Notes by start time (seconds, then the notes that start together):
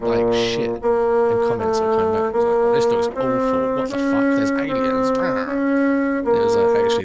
0.00 A#2
0.82 A#3
1.58 A3
2.32 A#3
3.14 C4
3.89 C#4
4.68 C4
5.45 C#4
6.24 A#3